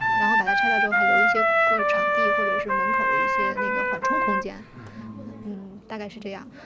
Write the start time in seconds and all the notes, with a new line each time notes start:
0.00 A5
0.45 G5
0.91 F5
1.35 E5
1.78 D5
2.68 C5
3.56 B4
4.02 C5